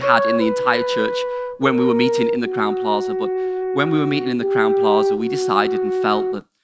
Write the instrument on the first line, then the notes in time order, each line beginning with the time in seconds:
horn
0.00 C#5
0.39 B4
1.61 A#4
2.41 F#4
4.39 G4
5.17 F#4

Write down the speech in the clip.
had in the entire church when we were meeting in the Crowne Plaza. But when we were meeting in the Crowne Plaza, we decided and felt that,